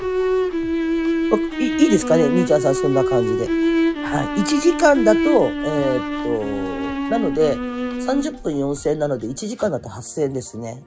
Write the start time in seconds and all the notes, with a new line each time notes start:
0.00 F#4
0.52 E4
1.51 D#4
2.00 B3
2.47 F#4
3.47 E4
3.94 D4
4.94 E4
5.40 D4
6.41 C#4
7.39 B3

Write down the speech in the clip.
いいいですかねみーちゃんさん、そんな感じで。はい。1時間だと、えー、っと、なので、30分4000円なので、1時間だと8000円ですね。